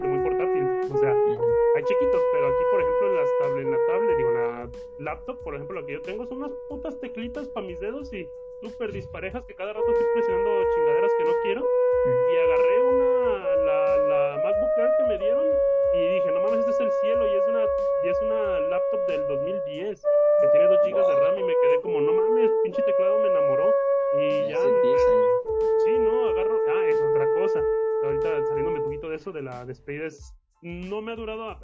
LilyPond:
\new Staff \with { instrumentName = "horn" } { \time 4/4 \tempo 4 = 66 fis'4 gis'8 ais'8 b'2 | ais'4 b'2.~ | b'2~ b'8. ais'4~ ais'16~ | ais'8. b'2 cis''4 dis''16~ |
dis''8. cis''2.~ cis''16~ | cis''2 d''4 cis''8 b'8 | a'4 cis''2 b'4 | a'1 | }